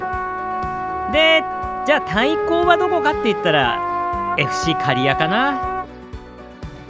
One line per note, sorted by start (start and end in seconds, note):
0.00 2.19 F#4
2.19 3.66 G#4
3.66 4.39 F4
4.39 5.86 F#4